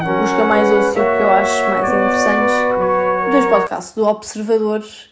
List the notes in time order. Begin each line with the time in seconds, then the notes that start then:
0.00 F#3 C#4 A#4 F#5
0.50 G#3 B4
0.93 A#3 F#4 C#5 E5
1.82 B3 D5
2.35 B4
2.76 F#3 C#5
3.22 A#4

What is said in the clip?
os que eu mais ouço e o que eu acho mais interessantes. Dois podcasts do Observador